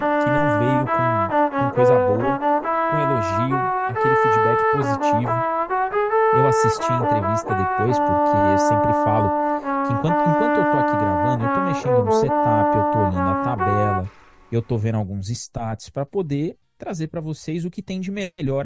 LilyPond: \new Staff \with { instrumentName = "trombone" } { \time 4/4 \tempo 4 = 137 d'2 e'4 d'8 cis'8 | b4 cis'8 d'8 e'2 | fis'4 a'2 cis'8 d'8 | e'4 fis'8 gis'8 a'4. e'8 |
d'8 e'8 fis'4 d'2~ | d'2 cis'4 d'4~ | d'2 cis'4 b8 a8 | d'2 cis'4 fis'4 | }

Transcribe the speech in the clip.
que não veio com, com coisa boa, com elogio, aquele feedback positivo. Eu assisti a entrevista depois, porque eu sempre falo que enquanto, enquanto eu tô aqui gravando, eu tô mexendo no setup, eu tô olhando a tabela, eu tô vendo alguns stats para poder trazer para vocês o que tem de melhor